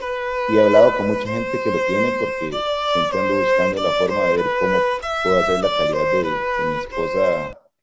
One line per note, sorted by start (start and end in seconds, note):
0.00 1.25 B4
1.25 2.50 C5
2.52 3.11 D5
3.11 3.73 C5
3.76 4.08 D5
4.09 4.37 C5
4.37 4.99 B4
5.02 5.62 E5
5.62 5.93 D5
5.93 6.23 C5
6.23 6.85 B4
6.91 7.53 C5